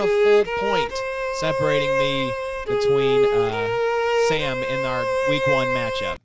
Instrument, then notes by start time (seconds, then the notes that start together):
violin
0.00 G#4
0.45 A#4
0.89 C5
2.65 G#4
3.52 A#4
4.39 C5